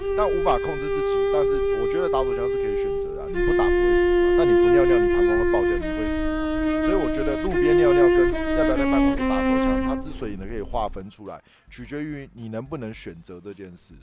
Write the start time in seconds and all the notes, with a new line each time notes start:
0.00 G4
3.33 F4
5.80 D#4
7.52 F4
8.32 D#4
8.74 C#4
9.17 C4